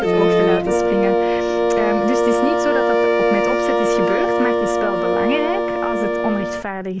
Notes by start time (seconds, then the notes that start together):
0.00 F3 A4 D#5
0.07 F4
0.65 A#3 A#4 D5